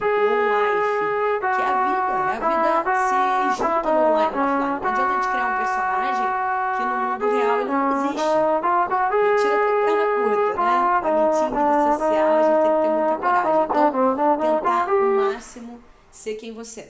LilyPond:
\new Staff \with { instrumentName = "trombone" } { \time 4/4 \tempo 4 = 125 gis'2. fis'4~ | fis'4 e'4 fis'4. e'8 | dis'4 cis'4 fis'2~ | fis'2. gis'4 |
cis'4 dis'4 f'8 fis'8 gis'4~ | gis'2 f'4 dis'4 | d'4 dis'2~ dis'8 f'8 | dis'8 d'8 c'8 d'8 dis'8 f'8 g'4 | }